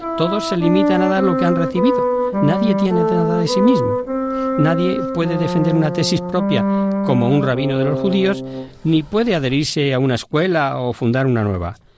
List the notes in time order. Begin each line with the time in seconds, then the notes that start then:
0.00 E4
0.58 D4
1.14 C4
1.73 B3
2.31 G3
2.88 A3
3.45 B3
4.05 C4
5.20 F3
6.35 G3
7.50 C3